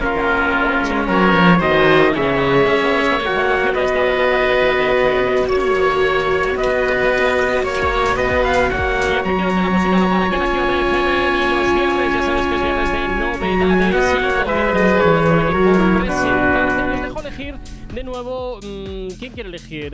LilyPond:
<<
  \new Staff \with { instrumentName = "trumpet" } { \time 4/4 \tempo 4 = 112 ais'2 cis''4 dis''4 | e''2 fis''4 dis''4~ | dis''2~ dis''16 cis''4.~ cis''16~ | cis''16 dis''2 cis''4 dis''8 f''16~ |
f''16 fis''4 ais''2 gis''8.~ | gis''1~ | gis''4 ais''8 gis''8 fis''4 e''8 dis''8 | cis''2 b'2 | }
  \new Staff \with { instrumentName = "oboe" } { \time 4/4 f'2 ais'4 c''4 | cis''2. b'4~ | b'2~ b'16 cis''4.~ cis''16~ | cis''16 b'2 cis''4 b'8.~ |
b'16 cis''2.~ cis''8.~ | cis''1~ | cis''2 dis''8 cis''8 b'4~ | b'4 ais'4 fis'2 | }
  \new Staff \with { instrumentName = "viola" } { \time 4/4 cis'2. fis'4 | gis'2 fis'2~ | fis'1~ | fis'1~ |
fis'2.~ fis'16 f'8.~ | f'1~ | f'4 fis'2 gis'4~ | gis'4 fis'8 e'8 d'2 | }
  \new Staff \with { instrumentName = "cello" } { \time 4/4 ais4. gis8 fis8 f8 dis4 | cis4 cis'4 ais4 b4~ | b2~ b16 ais4.~ ais16~ | ais16 b2 ais4 b8.~ |
b16 ais4 fis2 cis'8.~ | cis'1~ | cis'4 fis4 b8 ais8 gis8 fis8 | e4 fis4 b,2 | }
>>